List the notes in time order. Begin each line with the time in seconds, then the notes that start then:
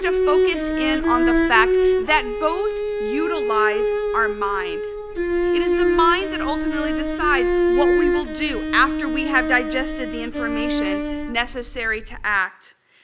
0.00 F#4
0.53 D#4
1.02 E4
1.51 F#4
2.05 G#4
5.15 F4
6.20 D#4
7.20 F4
8.25 D#4
10.32 D4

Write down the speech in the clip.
to focus in on the fact that both utilize our mind. It is the mind that ultimately decides what we will do after we have digested the information necessary to act.